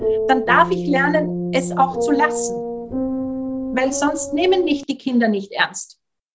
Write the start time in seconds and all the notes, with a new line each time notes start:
0.00 A3
0.46 F3
1.94 A#3
2.91 C4
3.88 C#4